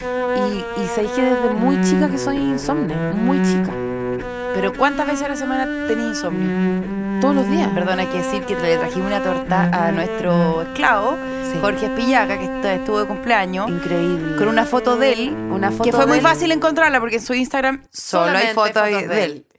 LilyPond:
\new Staff \with { instrumentName = "cello" } { \time 4/4 \tempo 4 = 114 b4 ais4 b4 fis4 | b,8 cis8 d8 e8 fis4 b,4 | b4 cis'4 d'2 | fis4 g2 c'4 |
b4 c'4 f8 g8 a8 f8 | c'1~ | c'2 cis'4 d'4 | a4 a,4 d2 | }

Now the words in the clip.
Y, y sabéis que desde muy chica que soy insomne, muy chica. Pero ¿cuántas veces a la semana tenías insomnio? Todos los días. Perdón, hay que decir que le trajimos una torta a nuestro esclavo, Sí. Jorge Espillaga, que est- estuvo de cumpleaños, Increíble. con una foto de él, Una foto que fue de muy él. fácil encontrarla porque en su Instagram solo hay fotos fotos de, él.